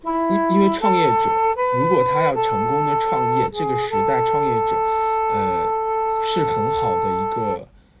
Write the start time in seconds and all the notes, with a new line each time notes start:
0.03 E4
0.80 A4
1.55 B4
2.33 A4
3.51 G#4
3.89 A4